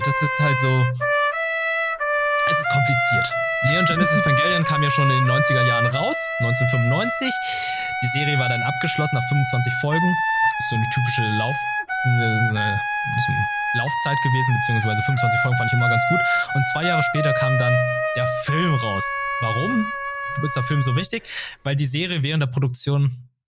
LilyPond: \new Staff \with { instrumentName = "trumpet" } { \time 4/4 \tempo 4 = 91 c''4. d''8 e''4 d''4 | f''4 e''4 d''4 cis''4 | d''4 e''2 fis''4~ | fis''2. a''4 |
gis''2 fis''4 gis''4~ | gis''4 ais''4 gis''8 fis''8 f''8 fis''8 | f''4 fis''8 f''8 dis''2 | cis''1 | }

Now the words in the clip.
Das ist halt so es ist kompliziert. Neon Genesis Evangelion kam ja schon in den 90er Jahren raus, 1995. Die Serie war dann abgeschlossen nach 25 Folgen. Ist so eine typische Lauf, eine, so eine Laufzeit gewesen, beziehungsweise 25 Folgen fand ich immer ganz gut. Und zwei Jahre später kam dann der Film raus. Warum ist der Film so wichtig? Weil die Serie während der Produktion